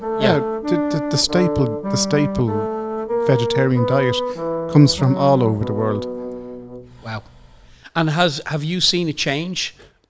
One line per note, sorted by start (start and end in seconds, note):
0.00 0.62 A3
0.62 1.23 D4
1.27 1.82 D3
1.82 2.44 G3
2.46 3.07 A3
3.07 3.69 A#3
3.74 4.34 B3
4.34 4.96 E3
4.96 5.58 F#3
5.58 6.82 B2